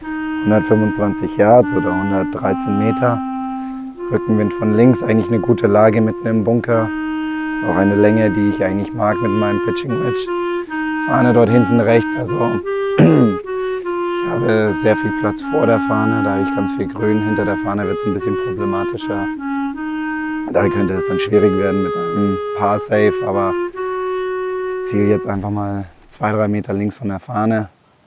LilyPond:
\new Staff \with { instrumentName = "clarinet" } { \time 4/4 \tempo 4 = 76 dis'2 d'4 c'4~ | c'4 f'2.~ | f'8 dis'2. f'8~ | f'8 fis'8 f'8 dis'4 cis'8 dis'8 f'8 |
g'8 gis'8 fis'8 f'4 dis'4 cis'8~ | cis'4. dis'4 gis'8 fis'8 f'8 | dis'8 cis'8 dis'4 f'8 g'8 gis'4~ | gis'4 fis'8 f'8 fis'2 | }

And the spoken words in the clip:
125 Yards oder 113 Meter. Rückenwind von links, eigentlich eine gute Lage mitten im Bunker. Ist auch eine Länge, die ich eigentlich mag mit meinem Pitching Wedge. Fahne dort hinten rechts, also ich habe sehr viel Platz vor der Fahne, da habe ich ganz viel Grün. Hinter der Fahne wird es ein bisschen problematischer. Da könnte es dann schwierig werden mit einem Par Safe, aber ich ziele jetzt einfach mal zwei, drei Meter links von der Fahne,